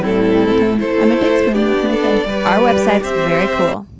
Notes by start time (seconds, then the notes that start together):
0.00 A2 C4 E4 A4
0.76 A3 E4 A4 C5
1.51 B3 D4 G4 D5
1.90 A4
2.24 G3 G4 B4
3.02 C4 C5 E5